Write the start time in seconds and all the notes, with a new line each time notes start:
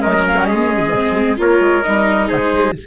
0.00 F#3 C#4 A#4 D#5
0.27 F5
0.38 F#5
0.45 G#3 G#4 D#5
0.93 C4
1.36 A#3 F4 A#4 C#5
1.59 G#3
1.82 G3 D#4 D#5
2.28 G#3 G#4 C5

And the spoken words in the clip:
nós saímos assim, daqueles